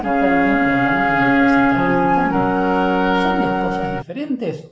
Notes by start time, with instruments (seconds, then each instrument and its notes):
0.00 bassoon C#3, clarinet C#4, oboe G#4, flute F5
1.17 bassoon C#4
1.75 bassoon F3, flute G#5
2.30 bassoon F#3, oboe A#4, flute F#5